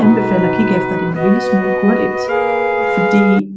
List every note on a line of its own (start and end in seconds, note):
0.00 1.13 B2
0.00 1.13 D#4
0.00 1.14 F#4
0.00 1.14 B4
1.13 2.25 B3
1.13 2.26 F#4
1.13 3.39 B4
1.13 2.28 D#5
2.25 2.81 A#3
2.25 3.39 G#4
2.25 3.39 F5
2.81 3.37 G#3